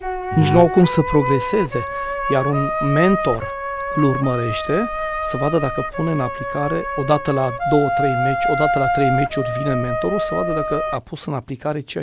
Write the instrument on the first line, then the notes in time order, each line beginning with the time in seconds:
flute
0.00 F#4
0.82 B4
1.71 C#5
2.52 D#5
3.39 C#5
4.23 D#5
5.92 C#5
7.59 F5
9.29 D#5